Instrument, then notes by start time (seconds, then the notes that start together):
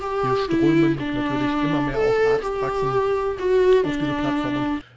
viola
0.00 G4
0.48 E4
0.99 D4
1.93 A4
2.41 G4
3.39 F#4
3.83 D4